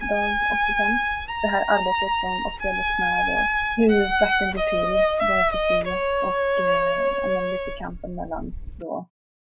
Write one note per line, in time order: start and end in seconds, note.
0.00 1.27 G#5
1.27 2.58 A#5
2.59 3.88 G#5
3.88 4.54 F#5
4.56 5.19 D#5
5.19 5.51 E5
5.51 5.83 D#5
5.84 7.80 C#5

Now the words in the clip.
dag 85. Det här arbetet som officiell veterinär och hur slakten går till, vad jag får se och eh, lite kampen mellan då